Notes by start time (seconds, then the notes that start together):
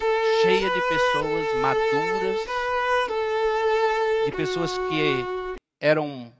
0.00 A4
0.60 B4
1.22 A4
2.46 B4
3.08 A4
4.32 F#4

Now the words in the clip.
cheia de pessoas maduras, de pessoas que eram